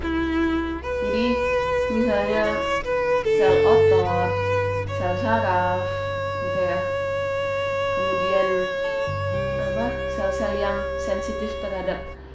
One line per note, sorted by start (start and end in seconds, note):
0.02 0.82 E4
0.82 2.43 B4
2.43 2.83 C#5
2.83 3.24 B4
3.24 4.05 A4
4.05 4.86 B4
4.87 12.15 C#5